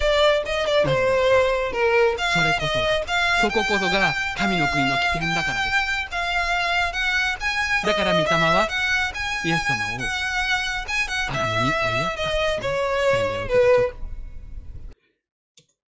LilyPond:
\new Staff \with { instrumentName = "violin" } { \time 4/4 \tempo 4 = 138 d''4 dis''8 d''8 c''2 | ais'4 f''4 dis''4 f''4 | g''2 f''2 | g''2 f''2 |
fis''4 gis''4 dis''4 e''4 | fis''4 gis''2 fis''4~ | fis''4 gis''8 fis''8 e''2 | dis''4 cis''2 b'4 | }